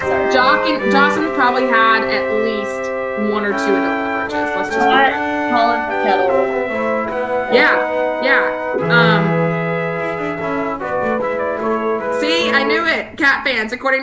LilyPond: <<
  \new Staff \with { instrumentName = "trumpet" } { \time 4/4 \tempo 4 = 150 c''2 d''4 e''4~ | e''1~ | e''8. g''2 fis''4 g''16~ | g''8. fis''2 g''4 e''16~ |
e''4.~ e''16 fis''2~ fis''16~ | fis''2 e''2~ | e''2. d''4 | e''8 d''8 cis''4 b'4 cis''4 | }
  \new Staff \with { instrumentName = "horn" } { \time 4/4 g'4 c''4 b'4 c''4~ | c''1~ | c''8. a'2.~ a'16~ | a'2~ a'8. g'4~ g'16~ |
g'8. c''4 b'2~ b'16~ | b'1~ | b'2 a'4 b'4~ | b'4 a'4 b'4. a'8 | }
  \new Staff \with { instrumentName = "trombone" } { \time 4/4 dis'2 g'2~ | g'1~ | g'8. e'2 d'4 a16~ | a8. d'2. c'16~ |
c'16 b8 e'2 dis'4~ dis'16~ | dis'2 gis'2~ | gis'2 e'4 fis'4 | e'1 | }
  \new Staff \with { instrumentName = "double bass" } { \time 4/4 c'4 gis4 g4 c'4~ | c'1~ | c'8. cis'2 d'4 cis'16~ | cis'8. d'2 b4 c'16~ |
c'8. a4 b2~ b16~ | b2 e2~ | e4 e'8 d'8 cis'4 b8 a8 | gis4 a4 gis4 a4 | }
>>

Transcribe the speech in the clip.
sir? Jock and Dawson probably had at least one or two adult beverages. Let's just be calling the kettle. Right yeah, yeah. Um, See, I knew it. Cat fans. According